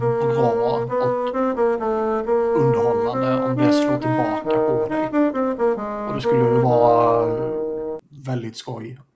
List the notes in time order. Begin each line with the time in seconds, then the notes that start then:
0.00 A#3
0.88 B3
1.32 C4
1.55 A#3
1.79 A3
2.25 A#3
3.11 C4
3.55 D4
4.00 D#4
4.43 D#3
4.88 D#4
5.11 D4
5.32 C4
5.57 A#3
5.76 G#3
6.22 A#3
6.66 D#3